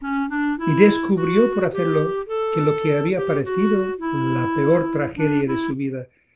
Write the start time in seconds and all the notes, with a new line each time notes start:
0.01 C#4
0.29 D4
0.57 E4
1.14 F#4
1.71 G4
2.26 A4
3.15 G4
3.42 F#4
3.97 E4
5.15 D4
5.44 E4